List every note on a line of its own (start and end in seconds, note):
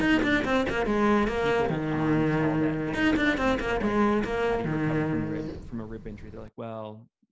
0.00 0.21 D#4
0.23 0.43 D4
0.44 0.65 C4
0.69 0.85 A#3
0.85 1.27 G#3
1.27 1.69 A#3
1.69 2.94 D#3
2.94 3.14 D#4
3.16 3.37 D4
3.37 3.58 C4
3.59 3.80 A#3
3.81 4.23 G#3
4.24 4.64 A#3
4.64 5.48 D#3